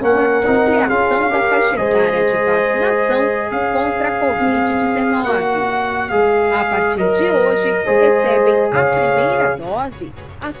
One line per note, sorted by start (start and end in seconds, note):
0.00 0.45 A#3
0.00 0.44 C#4
0.00 0.87 A#4
0.00 0.89 F#5
0.45 0.89 C4
0.45 0.88 D#4
0.87 1.76 C#4
0.87 1.30 F4
0.87 1.30 G#4
0.87 1.76 F5
1.30 1.73 G4
1.30 1.75 A#4
1.76 3.51 G#3
1.76 5.25 G#4
1.76 3.50 C5
1.76 3.50 D#5
3.50 4.38 C#4
3.50 7.84 C#5
3.50 5.24 F5
4.39 5.23 C4
5.23 6.10 A#3
5.23 6.11 F#4
5.23 6.09 F#5
6.09 6.97 G#3
6.09 6.98 G#4
6.09 6.96 F5
6.97 7.84 F#3
6.97 7.85 A#4
6.97 8.71 D#5
7.84 8.72 G#3
7.84 9.59 G#4
7.84 8.71 C5
8.72 9.59 C#3
8.72 9.59 C#5
8.72 9.60 F5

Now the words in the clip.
uma ampliação da faixa etária de vacinação contra a Covid-19. A partir de hoje, recebem a primeira dose as